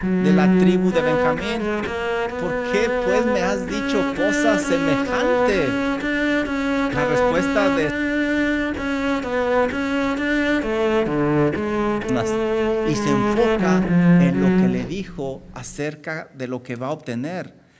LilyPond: \new Staff \with { instrumentName = "cello" } { \time 4/4 \tempo 4 = 130 fis2 b4 ais8 gis8 | ais4 b2. | cis'4 d'4 cis'4 b4 | cis'4 d'4 cis'4 b4 |
cis'4 d'2 cis'4 | b4 cis'4 d'4 a4 | d4 gis4 a2 | gis4 a8 fis8 f4 fis4 | }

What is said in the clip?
de la tribu de Benjamín. ¿Por qué pues me has dicho cosas semejantes? La respuesta de y se enfoca en lo que le dijo acerca de lo que va a obtener.